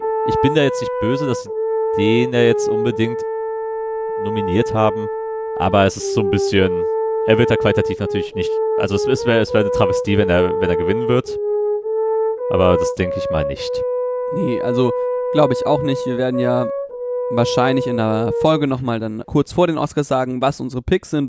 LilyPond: \new Staff \with { instrumentName = "horn" } { \time 4/4 \tempo 4 = 103 a'4 b'4. a'4. | gis'4 a'2.~ | a'2~ a'16 g'4 a'8.~ | a'4.~ a'16 gis'8 a'4 gis'8 ais'16~ |
ais'16 b'4 a'2 gis'8.~ | gis'16 a'4 b'4 cis''4 b'8.~ | b'1 | cis''4 b'2 ais'4 | }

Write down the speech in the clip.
Ich bin da jetzt nicht böse, dass sie den ja jetzt unbedingt nominiert haben, aber es ist so ein bisschen, er wird da qualitativ natürlich nicht, also es, es wäre es wär eine Travestie, wenn er, wenn er gewinnen wird, aber das denke ich mal nicht. Nee, also glaube ich auch nicht. Wir werden ja wahrscheinlich in der Folge nochmal dann kurz vor den Oscars sagen, was unsere Picks sind,